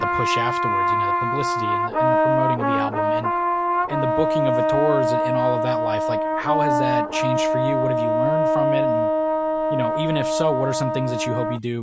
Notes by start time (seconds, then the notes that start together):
0.00 F4
1.94 D#4
2.60 C#4
2.92 D#4
3.23 F4
3.89 D#4
6.44 D4
7.11 D#4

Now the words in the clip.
the push afterwards, you know, the publicity and the, and the promoting of the album and, and the booking of the tours and all of that life. Like, how has that changed for you? What have you learned from it? And, you know, even if so, what are some things that you hope you do